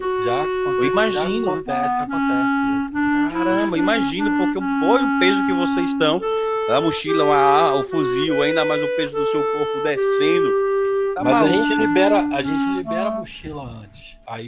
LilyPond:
\new Staff \with { instrumentName = "clarinet" } { \time 4/4 \tempo 4 = 145 fis'1 | b4 cis'2 d'4 | e'4 d'8 cis'8 d'4 cis'4~ | cis'2. a'4~ |
a'4 g'2 fis'4 | b'2 a'2 | g'2. d'4~ | d'2 cis'4 a4 | }